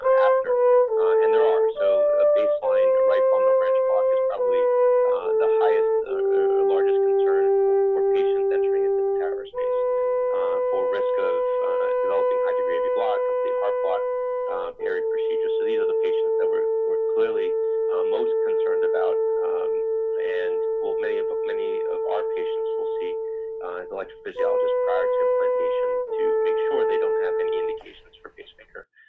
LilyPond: \new Staff \with { instrumentName = "horn" } { \time 4/4 \tempo 4 = 69 c''8 b'8 a'4 d''4 c''4~ | c''4 b'4 a'4 g'4~ | g'2. b'4~ | b'1~ |
b'4 a'2.~ | a'1~ | a'1 | b'2 a'2 | }